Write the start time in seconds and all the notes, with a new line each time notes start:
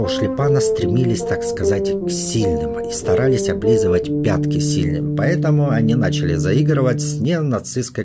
0.03 C4
0.40 A3
0.79 F3
1.19 A#3
1.61 G3
2.01 F3
2.40 A#3
3.04 A3
3.21 G3
3.62 A3
4.02 D3